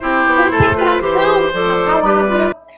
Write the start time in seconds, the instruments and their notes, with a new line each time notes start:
0.00 bassoon C4, clarinet E4, oboe G4, flute C5
0.25 bassoon B3
0.51 bassoon A3, oboe A4
0.76 clarinet F4, oboe B4
1.00 bassoon E3, clarinet G4, oboe C5
1.53 bassoon F3, clarinet A4, flute D5
2.01 bassoon G3, clarinet G4, oboe B4
2.28 clarinet F4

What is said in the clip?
Concentração na palavra,